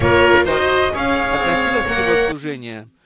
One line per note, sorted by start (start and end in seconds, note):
0.00 0.45 A#3
0.00 0.47 F4
0.00 0.45 A#4
0.00 0.46 C#5
0.45 0.92 D#4
0.45 0.92 F#4
0.45 0.91 C5
0.45 0.95 D#5
0.92 1.38 C#4
0.92 1.86 G#4
0.92 2.32 C#5
0.92 1.87 F5
1.38 1.85 C4
1.86 2.32 A#3
1.86 2.32 A#4
1.86 2.32 F#5